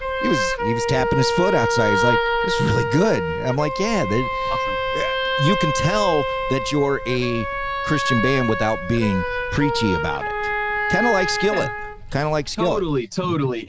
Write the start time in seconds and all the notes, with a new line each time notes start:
0.00 C5
0.58 A#4
3.58 C5
7.21 C#5
9.00 B4
9.59 A#4
10.19 G#4